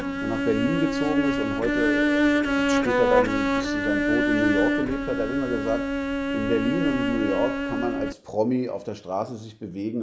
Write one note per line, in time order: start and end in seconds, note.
0.00 1.62 C#4
1.65 2.44 D4
2.44 2.85 C#4
2.85 3.25 B3
3.25 3.63 C#4
3.63 4.85 D4
4.89 8.12 C#4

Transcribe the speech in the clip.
nach Berlin gezogen ist und heute später dann bis zu seinem Tod in New York gelebt hat. Er hat immer gesagt, in Berlin und in New York kann man als Promi auf der Straße sich bewegen